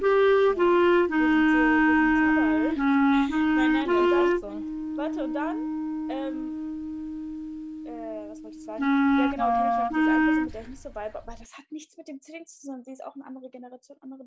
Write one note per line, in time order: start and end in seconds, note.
0.00 0.55 G4
0.56 1.08 F4
1.08 2.73 D#4
2.75 3.28 C#4
3.28 3.83 D#4
3.85 4.39 F4
4.39 8.78 D#4
8.78 9.33 C#4
9.37 9.90 A#3
9.90 10.45 D#4